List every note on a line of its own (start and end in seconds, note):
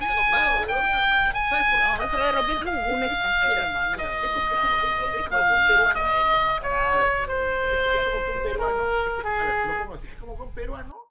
0.00 0.66 G#5
0.68 1.33 G5
1.33 1.99 G#5
1.99 2.65 D#5
2.65 3.97 F5
3.97 5.29 D#5
5.30 5.94 F5
5.94 6.60 D#5
6.62 7.28 C#5
7.28 8.58 C5
8.58 9.24 A#4
9.24 9.90 G#4